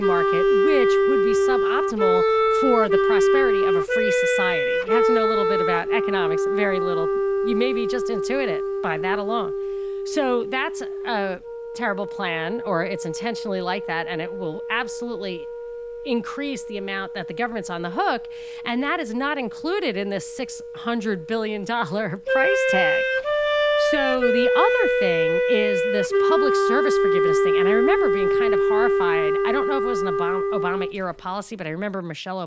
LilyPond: \new Staff \with { instrumentName = "clarinet" } { \time 4/4 \tempo 4 = 62 g'2 a'4 g'4 | b'4 a'4 g'2~ | g'2.~ g'8. ais'16~ | ais'1~ |
ais'1~ | ais'2. c''4 | d''4 b'2 g'4~ | g'1 | }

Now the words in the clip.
market, which would be suboptimal for the prosperity of a free society. You have to know a little bit about economics, very little. You maybe just intuit it by that alone. So that's a terrible plan or it's intentionally like that and it will absolutely increase the amount that the government's on the hook and that is not included in this 600 billion dollar price tag. So the other thing is this public service forgiveness thing and I remember being kind of horrified. I don't know if it was an Obama, Obama era policy but I remember Michelle